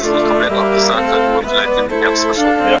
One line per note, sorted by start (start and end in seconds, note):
0.00 0.48 D3
0.00 0.47 A3
0.00 0.47 F4
0.00 0.49 D5
0.47 0.95 G3
0.47 0.92 A#3
0.47 0.95 G4
0.47 0.95 E5
0.92 1.40 A3
0.92 1.39 C4
0.92 1.42 A4
0.92 1.42 F5
1.40 1.87 G#3
1.40 1.90 B3
1.40 1.88 B4
1.40 1.64 E5
1.64 1.87 D5
1.88 2.35 A3
1.88 2.37 E4
1.88 2.79 A4
1.88 2.35 C5
2.35 2.79 D4
2.35 2.59 D4
2.35 2.79 F5
2.59 2.79 C4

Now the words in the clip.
ist nicht komplett abgesagt, halt nur vielleicht den Herbst verschoben. Ja,